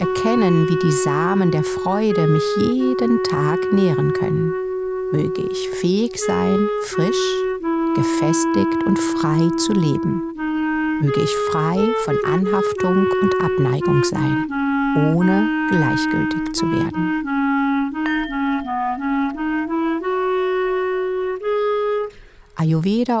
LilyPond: \new Staff \with { instrumentName = "clarinet" } { \time 4/4 \tempo 4 = 87 fis'2. gis'4 | fis'1~ | fis'4 gis'4 fis'4 e'4~ | e'2. dis'4 |
gis'4 a'8 gis'16 fis'16 gis'8 fis'4. | f'8 dis'8 cis'4 dis'2 | e'8 dis'8 cis'4 dis'8 cis'8 b8 cis'8 | dis'8 e'8 fis'2 gis'4 | }